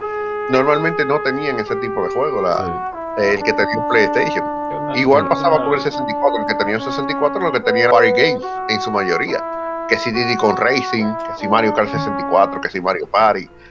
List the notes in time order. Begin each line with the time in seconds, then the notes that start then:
0.00 G#4
1.66 G4
2.53 F#4
2.93 E4
3.38 D4
5.08 C#4
5.90 D4
6.76 C#4
7.60 B3
8.41 F#4
9.30 E4
10.13 F#4
11.00 E4
11.39 D4
11.82 C#4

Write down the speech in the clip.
normalmente no tenían ese tipo de juego, la- Sí. El que tenía un PlayStation. Una- Igual pasaba una- con el 64, el que tenía un 64 lo que tenía Party Games en su mayoría. Que si Diddy con Racing, que si Mario Kart 64, que si Mario Party,